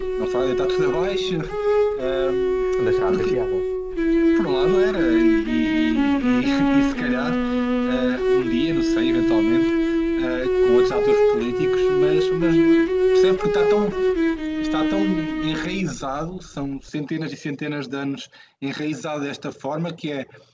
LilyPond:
\new Staff \with { instrumentName = "viola" } { \time 4/4 \tempo 4 = 121 fis'2. gis'4 | fis'1 | e'4 fis'4 e'4 dis'4 | cis'8 b8 cis'4 b2~ |
b8 fis'8 e'2.~ | e'4 fis'4 gis'4 fis'4~ | fis'4 e'4 fis'4 gis'4 | fis'8 e'8 dis'2. | }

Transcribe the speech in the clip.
não faz, está tudo abaixo. Um, Deixar porque, a piada. Por um lado era, e, e, e, e se calhar um dia, não sei, eventualmente, uh, com outros atores políticos, mas, mas percebe porque está tão, está tão enraizado, são centenas e centenas de anos enraizado desta forma, que é